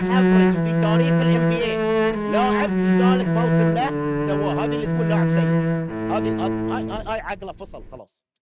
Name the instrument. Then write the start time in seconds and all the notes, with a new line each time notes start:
cello
0.00 F#3
0.53 E3
1.61 A3
2.14 G#3
2.67 F#3
3.25 E3
3.78 D3
4.84 E3
5.87 A2